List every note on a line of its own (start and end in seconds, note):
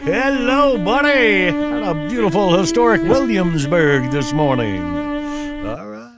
0.00 0.72 C#4
0.72 2.15 D4
2.15 3.60 E4
3.61 5.75 D4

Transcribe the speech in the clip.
Hello, buddy. Had a beautiful historic Williamsburg this morning. All right.